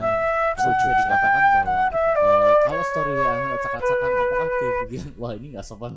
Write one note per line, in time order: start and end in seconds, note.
0.00 0.54 E5
0.56 1.09 F#5
1.09 1.63 G5
1.64 1.91 F#5
1.91 2.15 E5
2.15 2.69 D5
2.71 3.79 C#5
3.80 4.88 B4